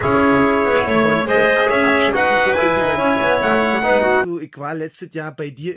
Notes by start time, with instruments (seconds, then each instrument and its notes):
0.00 double bass C#4, trombone E4, clarinet G#4, trumpet C#5
0.64 double bass B3
0.85 double bass A3, clarinet C#5
1.25 double bass G#3, trombone G#4, clarinet C5, trumpet D#5
1.69 double bass C#4, clarinet C#5, trumpet E5
2.12 double bass D#4, trombone F#4, clarinet B4, trumpet F#5
2.52 trombone E4, double bass E4, trumpet G#5
2.78 double bass D#4
2.97 double bass C#4, clarinet C#5
3.21 double bass B3
3.41 double bass A3, trumpet F#5
3.82 double bass B3, trombone D#4, clarinet B4
4.01 clarinet F#4